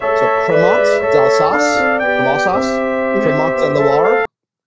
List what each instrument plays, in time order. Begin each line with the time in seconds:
0.00 tuba A3, trombone A4, horn C#5, trumpet E5
0.50 trombone B4, horn D5
0.76 tuba G#3
0.99 tuba A3, trombone A4, horn C#5
1.49 tuba D4, horn D5, trumpet F5
1.77 tuba C4
1.99 tuba B3, trombone G4, trumpet G5
2.51 tuba C4, horn C5, trumpet E5
3.54 tuba B3
3.77 tuba A3, trombone A4
4.03 trumpet F5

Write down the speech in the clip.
So Cremant d'Alsace from Alsace, mm-hmm. Cremant de Loire,